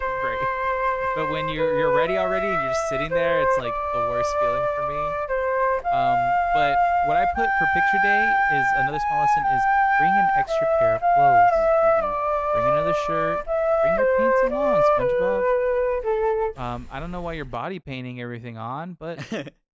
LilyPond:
\new Staff \with { instrumentName = "flute" } { \time 4/4 \tempo 4 = 116 c''2. b'4 | e''2 c''4 d''4~ | d''2~ d''16 c''4 f''8.~ | f''2~ f''16 g''4.~ g''16~ |
g''4~ g''16 gis''4 g''4.~ g''16~ | g''16 e''4 f''4 e''4 d''8.~ | d''2 e''4 c''4 | d''4 b'2 a'4 | }